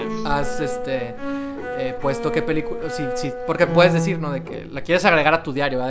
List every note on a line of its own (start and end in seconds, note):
0.00 0.38 A3
0.38 1.17 B3
1.17 1.57 C#4
1.61 2.01 B3
2.01 2.82 A#3
2.82 3.63 B3
3.66 4.47 E3